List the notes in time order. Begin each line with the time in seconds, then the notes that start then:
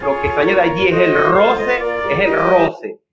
0.00 C#4 F4 G#4 C#5
0.44 A#3 A#4
0.89 A3 F#4 C5 D#5
1.33 F4 F5
1.57 D#5
1.78 A#3 A#4 D5
2.03 G#3
2.24 G3 G4 D#5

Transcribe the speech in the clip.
lo que extraño de allí es el roce, es el roce,